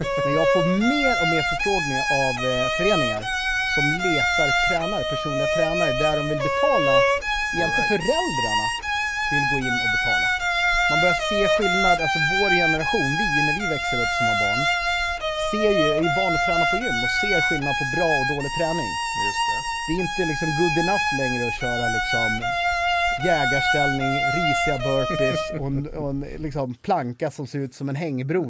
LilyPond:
\new Staff \with { instrumentName = "violin" } { \time 4/4 \tempo 4 = 75 cis''4 f''4 gis''4 dis''4 | fis''4 f''4 dis''2 | cis''4 gis''4 ais''4 gis''4 | fis''4 f''4 dis''8 f''8 g''4 |
gis''4 f''2 dis''4 | f''4 fis''4 gis''4 ais''4~ | ais''4 gis''2 fis''4 | f''4 fis''4 f''4 dis''4 | }